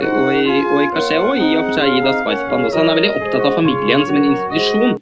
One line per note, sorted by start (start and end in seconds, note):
0.00 0.46 D#4
0.00 0.45 F#4
0.00 0.23 C5
0.00 0.46 F#5
0.23 0.46 A#4
0.45 1.36 F4
0.45 0.91 F4
0.45 0.89 G#4
0.45 0.92 G#5
0.89 1.36 A#3
0.89 1.34 C#5
0.89 1.83 F#5
1.36 1.81 C4
1.36 1.81 D#4
1.36 2.26 G#4
1.81 2.04 C#4
1.81 2.02 F4
1.81 2.28 F5
2.02 2.25 C4
2.02 2.25 D#4
2.25 2.47 A#3
2.25 2.71 C#4
2.25 3.16 C#5
2.25 2.50 F#5
2.47 2.70 G#3
2.47 2.72 F5
2.71 3.18 F#3
2.71 3.16 A#4
2.71 3.61 D#5
3.18 3.63 G#3
3.18 3.38 G#4
3.18 3.64 C5
3.38 3.61 F#4
3.61 4.06 C#3
3.61 4.08 F4
3.61 4.07 G#4
3.61 4.49 C#5
4.06 4.51 F#3
4.06 4.97 F#4
4.06 4.53 A#4
4.49 4.97 G#3
4.49 4.94 D#5
4.55 4.76 C5
4.76 4.97 A#4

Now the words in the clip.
og, i, og i Cachet, og i og for seg Ida Sveitsband også. Han er veldig opptatt av familien som en institusjon,